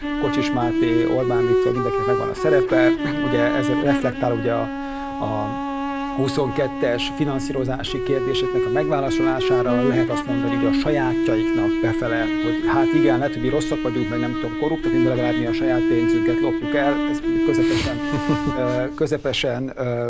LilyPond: \new Staff \with { instrumentName = "viola" } { \time 4/4 \tempo 4 = 101 d'4 e'4 fis'4 g'4 | fis'8 e'8 d'4. cis'16 b16 cis'4~ | cis'1~ | cis'4~ cis'16 fis'2 e'8 fis'16~ |
fis'16 b8 e'16 d'16 cis'4 e'4.~ e'16~ | e'16 dis'4 e'4 dis'4.~ dis'16~ | dis'4 e'8 dis'8 e'2 | d'4 e'4 d'2 | }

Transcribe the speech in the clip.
Kocsis Máté, Orbán Viktor, mindenkinek megvan a szerepe, ugye ez reflektál ugye a, a 22-es finanszírozási kérdéseknek a megválaszolására lehet azt mondani, hogy a sajátjaiknak befele, hogy hát igen, lehet, hogy mi rosszak vagyunk, meg nem tudom, korruptak, de legalább mi a saját pénzünket lopjuk el, ez mondjuk közepesen, közepesen